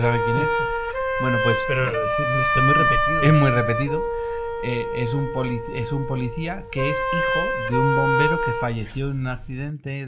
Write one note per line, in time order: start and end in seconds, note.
0.00 0.93 A#4
0.93 1.90 C5
1.92 3.85 D5
3.85 6.76 A#4
6.76 7.72 C5
7.72 8.68 A#4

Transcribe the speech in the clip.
sabe quién es. Bueno, pues Pero es- está muy repetido. es muy repetido. Eh, es, un es un policía que es hijo de un bombero que falleció en un accidente